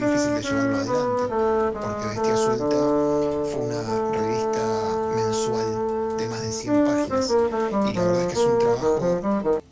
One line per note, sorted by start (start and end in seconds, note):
0.00 0.41 D4
0.42 0.85 C#4
0.86 1.29 B3
1.29 1.72 A3
1.73 2.14 G#3
2.14 2.57 A3
2.57 3.85 D3
3.85 6.64 A3
6.65 7.08 D4
7.09 7.28 C4
7.28 7.49 A#3
7.50 7.70 A3
7.70 7.92 G3
7.94 8.34 F3
8.34 8.76 A#3
8.80 9.00 D#3
9.00 9.21 F3
9.22 9.42 G3
9.42 9.60 D#3